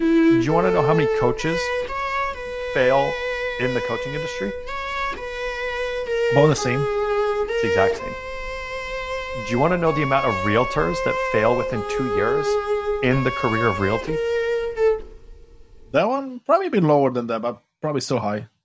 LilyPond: \new Staff \with { instrumentName = "viola" } { \time 4/4 \tempo 4 = 128 e'4 a'2 b'4 | cis''4 b'2.~ | b'2 cis''4 b'4~ | b'4 ais'4 gis'2 |
ais'4 c''2.~ | c''4 cis''2 c''4~ | c''4 gis'2. | cis''4. c''8 ais'4. a'8 | }